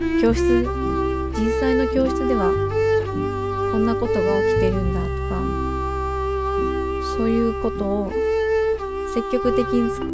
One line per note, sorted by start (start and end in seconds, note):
0.00 0.32 E4
0.36 0.64 F4
0.64 1.31 G4
1.33 2.00 A4
2.06 2.70 G4
2.70 3.04 A4
3.05 4.04 G4
4.04 4.72 A4
4.72 8.09 G4
8.10 8.78 A4
8.78 10.10 G4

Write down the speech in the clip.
教室実際の教室ではこんなことが起きてるんだとかそういうことを積極的に